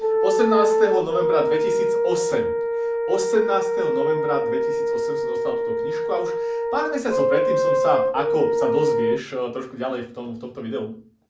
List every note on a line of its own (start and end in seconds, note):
0.00 1.05 A4
1.09 7.09 A#4
7.09 8.14 C5
8.15 9.21 A#4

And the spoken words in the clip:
18. novembra 2008 18. novembra 2008 som dostal túto knižku a už pár mesiacov predtým som sa, ako sa dozvieš trošku ďalej v, tom, v tomto videu,